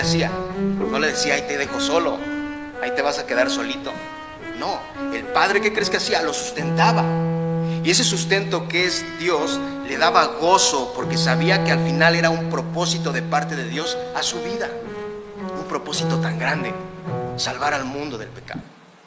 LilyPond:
\new Staff \with { instrumentName = "double bass" } { \time 4/4 \tempo 4 = 109 e8 fis8 g8 a8 b4 cis'4 | d'4 b4 cis'4 dis'4 | e'8 dis'8 cis'8 b8 a8 fis8 b4 | e1 |
e'4 cis'4 ais4 b4 | e1~ | e4 b4 ais4 gis4 | fis4 e4 fis4 b,4 | }